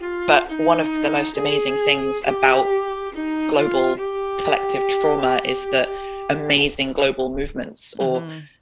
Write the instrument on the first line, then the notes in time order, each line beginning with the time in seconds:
violin
0.00 F4
0.49 D#4
1.34 G#4
2.24 G4
3.14 D#4
3.56 F4
3.97 G4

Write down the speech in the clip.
but one of the most amazing things about global collective trauma is that amazing global movements or mhm.